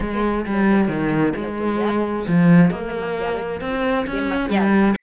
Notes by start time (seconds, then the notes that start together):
0.00 G#3
0.46 G3
0.88 D#3
1.36 G#3
2.27 F3
2.70 A#3
3.60 C4
4.06 C#4
4.49 G3